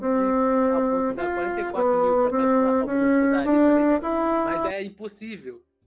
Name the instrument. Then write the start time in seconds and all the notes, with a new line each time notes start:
bassoon
0.00 C4
1.17 F4
1.74 B3
2.30 C4
2.85 C#4
3.44 D4
4.01 E4